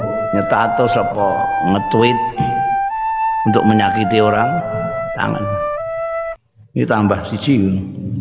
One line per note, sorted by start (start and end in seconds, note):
0.00 0.55 E5
0.55 1.13 F5
1.17 1.74 G5
1.74 2.32 A5
2.35 2.89 G5
2.89 3.46 A5
3.46 4.03 G5
4.03 4.60 F5
4.60 5.17 E5
5.22 5.76 D5
5.76 6.34 E5